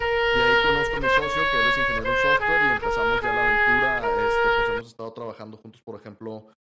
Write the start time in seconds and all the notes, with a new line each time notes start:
0.00 A#4
1.02 C5
1.20 C#5
2.04 C5
2.39 G#4
2.81 A#4
3.21 G#4
4.01 A#4